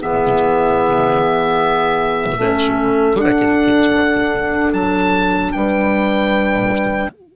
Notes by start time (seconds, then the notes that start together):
0.00 E3 B3 G#4 E5
2.37 A3 C#4 A4
3.16 D4 F#5
4.73 F#3 A5
5.52 G3 B4 G5